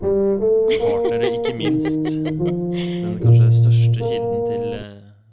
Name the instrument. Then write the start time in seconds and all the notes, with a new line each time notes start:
tuba
0.02 G3
0.40 A3
0.79 A#3
1.59 D#3
2.38 F3
3.22 A#2
4.00 A#3